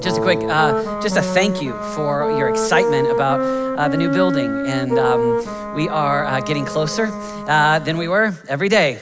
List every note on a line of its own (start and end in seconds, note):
0.00 0.54 A2
0.56 0.83 A3
0.84 1.09 G#3
1.09 1.63 F#3
1.63 2.17 G#3
2.17 2.70 A3
2.70 3.24 A#3
3.26 3.79 C4
3.79 4.87 C#4
4.89 5.43 A#3
5.44 8.10 G#3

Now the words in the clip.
just a quick, uh, just a thank you for your excitement about uh, the new building. And um, we are uh, getting closer uh, than we were every day.